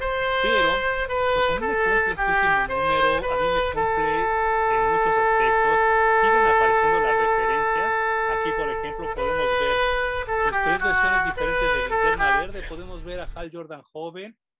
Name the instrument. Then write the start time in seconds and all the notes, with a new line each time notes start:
oboe
0.00 C5
1.08 B4
1.60 A4
2.16 G4
2.68 C5
3.21 B4
3.75 A4
9.17 B4
10.27 A4
10.52 G4
10.79 F#4
11.36 B4
11.89 A4
12.18 G4